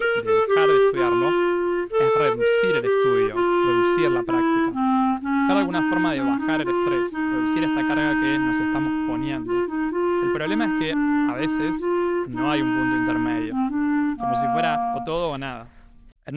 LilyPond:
\new Staff \with { instrumentName = "clarinet" } { \time 4/4 \tempo 4 = 127 ais'8 a'8 g'4 f'2 | a'4 ais'4 g'4 f'4~ | f'4 e'4 c'4 cis'4 | dis'4 cis'8 dis'8 f'4 dis'4~ |
dis'1 | f'8 dis'8 f'4 dis'4 d'4 | dis'4 f'4 dis'2~ | dis'8 c'8 d'4 ais2 | }